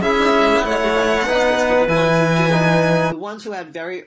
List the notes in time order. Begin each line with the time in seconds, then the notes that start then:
0.00 C#4 E4 G#4 E5
0.63 A3 C#5 F#5
1.26 B3 D#4 B4
1.87 E3 E4 G#5
2.51 D#4